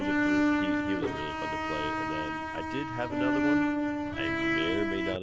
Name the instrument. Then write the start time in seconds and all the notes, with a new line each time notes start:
double bass
0.00 D4
1.05 D#4
3.10 D4
4.13 E4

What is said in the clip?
to get through. He he was really fun to play. And then I did have another one. I may or may not